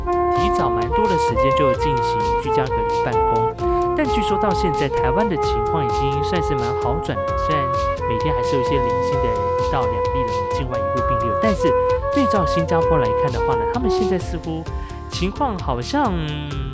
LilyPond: \new Staff \with { instrumentName = "saxophone" } { \time 4/4 \tempo 4 = 135 f'2 ais'4 c''4 | ais'4. a'8 ais'4 a'4 | f'4 gis'2 ais'4 | gis'1 |
cis''2 b'2~ | b'1 | cis''2 b'4 cis''4~ | cis''8 b'4. ais'4 fis'4 | }